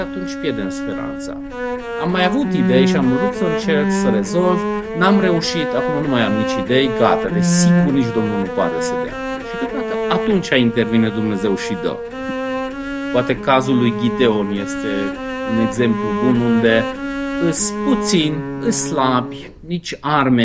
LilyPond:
\new Staff \with { instrumentName = "cello" } { \time 4/4 \tempo 4 = 99 cis'2~ cis'8 b8 ais8 gis8 | fis4 b8 a8 g4 gis4 | a4 b4 c'4 a4 | f4 ais4 b4 c'8 ais8 |
a4 ais2. | c'4 cis'4 gis2 | cis'4 c'4 gis4 ais8 c'8 | cis'4 gis4 cis2 | }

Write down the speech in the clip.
atunci pierdem speranța. Am mai avut idei și am vrut să încerc să rezolv, n-am reușit, acum nu mai am nici idei, gata, de sigur nici Domnul nu poate să dea. Și câteodată atunci intervine Dumnezeu și dă. Poate cazul lui Gideon este un exemplu bun unde îs puțini, îs slabi, nici arme